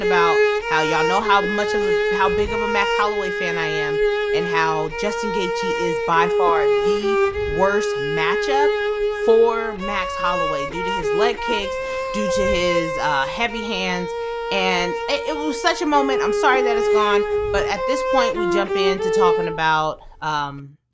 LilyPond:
\new Staff \with { instrumentName = "violin" } { \time 4/4 \tempo 4 = 98 gis'4 ais'4 gis'2 | ais'4 gis'2. | ais'2 gis'4. g'8 | gis'1 |
cis''4. ais'8 gis'8 ais'8 c''4~ | c''2 ais'2~ | ais'2 gis'2~ | gis'4 c''4 f'8 g'8 a'4 | }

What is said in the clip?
about how y'all know how much of a how big of a Max Holloway fan I am, and how Justin Gaethje is by far the worst matchup for Max Holloway due to his leg kicks, due to his uh, heavy hands. And it, it was such a moment. I'm sorry that it's gone, but at this point, we jump into talking about um,